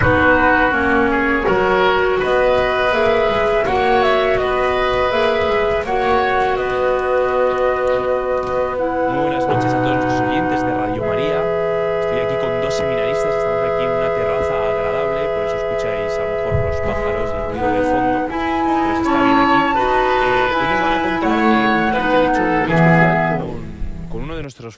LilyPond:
<<
  \new Staff \with { instrumentName = "flute" } { \time 4/4 \tempo 4 = 82 b'4 cis''2 dis''4 | e''4 fis''8 e''8 dis''4 e''4 | fis''4 dis''2. | fis''2. e''4~ |
e''1~ | e''1 | fis''4 gis''4 a''2 | gis''4 fis''2 e''4 | }
  \new Staff \with { instrumentName = "oboe" } { \time 4/4 fis'4. gis'8 ais'4 b'4~ | b'4 cis''4 b'2 | cis''4 b'2.~ | b'1~ |
b'1~ | b'1~ | b'2 cis''4 b'4~ | b'4 cis''4 b'8 a'8 gis'4 | }
  \new Staff \with { instrumentName = "clarinet" } { \time 4/4 dis'4 cis'4 fis'2 | gis'4 fis'2 gis'4 | fis'1 | e'4 dis'2 gis'4~ |
gis'1~ | gis'1 | dis'4 e'2 fis'4 | e'2 dis'4 b4 | }
  \new Staff \with { instrumentName = "double bass" } { \time 4/4 b4 ais4 fis4 b4 | ais8 gis8 ais4 b4 ais8 gis8 | ais4 b2.~ | b4 b,2 e4~ |
e1~ | e2. gis4 | b4 e'8 dis'8 cis'4 dis'4 | e'4 a4 b4 e4 | }
>>